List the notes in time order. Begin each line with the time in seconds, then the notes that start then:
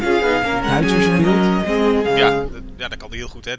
0.00 C#4 F4 G#4 F5
0.21 B3 D#4
0.42 A#3 C#4 A#4
0.63 G#3 F#5
0.82 F#3 G#4 G#5
1.05 F3
1.22 F#3 A#4 D#5
1.65 G#3 C4 G#4
2.04 C#3 G#3 F5